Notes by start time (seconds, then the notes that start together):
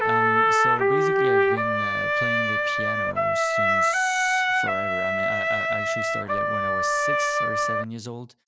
0.00 A4
0.79 G4
1.56 D5
3.15 E5
3.93 F#5
4.67 E5
6.28 D5